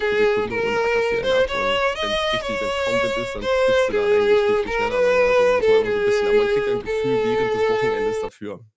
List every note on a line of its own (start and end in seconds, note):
0.00 0.48 G#4
0.49 1.22 A#4
1.22 1.47 C5
1.48 1.95 C#5
1.95 2.41 D#5
2.41 3.39 C#5
3.41 3.90 C5
3.91 4.64 G#4
4.66 4.90 A#4
4.90 5.60 B4
5.60 5.84 A4
5.84 6.81 G#4
6.85 8.29 A4